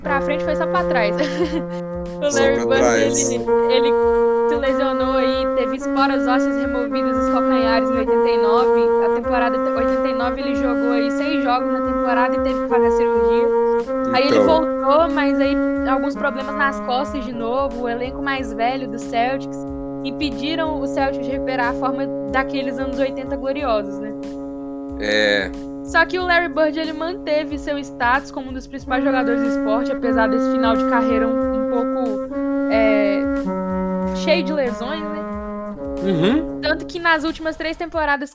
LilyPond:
\new Staff \with { instrumentName = "bassoon" } { \time 4/4 \tempo 4 = 52 f2 ais,4 ais4 | c'4 cis'4 c'4 ais4 | c'4 cis'4 c'4 ais4 | c'4 cis'4 gis4 cis4~ |
cis1~ | cis1~ | cis4 cis'4 c'2 | cis'4 fis4 gis4 cis4 | }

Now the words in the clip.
pra frente, foi só pra trás. o Larry Bird, ele, ele se lesionou aí, teve esporas ósseas removidas dos calcanhares em 89. A temporada 89 ele jogou aí seis jogos na temporada e teve que fazer a cirurgia. Aí ele Então, voltou, mas aí alguns problemas nas costas de novo. O elenco mais velho do Celtics impediram o Celtics de recuperar a forma daqueles anos 80 gloriosos, né? É, Só que o Larry Bird ele manteve seu status como um dos principais jogadores do esporte, apesar desse final de carreira um, um pouco é, cheio de lesões, né? Uhum. Tanto que nas últimas três temporadas